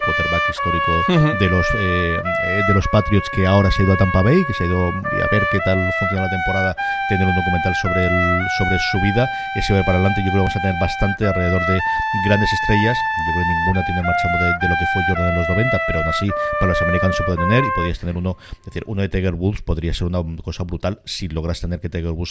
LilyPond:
\new Staff \with { instrumentName = "trumpet" } { \time 4/4 \tempo 4 = 107 d''4 cis''4 d''2 | e''4 cis''2.~ | cis''4 d''4 e''4 fis''4 | g''2 e''4 fis''4 |
g''1 | e''4 a''2.~ | a''8 g''8 f''4 g''4 e''4~ | e''4 d''2 c''4 | }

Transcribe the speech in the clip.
quarterback histórico de los eh, eh, de los Patriots que ahora se ha ido a Tampa Bay, que se ha ido y a ver qué tal funciona la temporada, tener un documental sobre el, sobre su vida. Ese ir para adelante. Yo creo que vamos a tener bastante alrededor de grandes estrellas. Yo creo que ninguna tiene marcha de, de lo que fue Jordan en los 90, pero aún así para los americanos se puede tener y podrías tener uno, es decir, uno de Tiger Woods podría ser una cosa brutal si logras tener que Tiger Woods